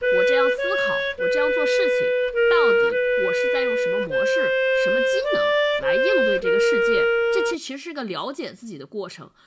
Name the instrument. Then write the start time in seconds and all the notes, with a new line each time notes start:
clarinet
0.01 B4
0.57 C#5
1.18 B4
2.33 A#4
2.91 B4
4.09 C5
5.23 D5
5.82 C5
6.42 A#4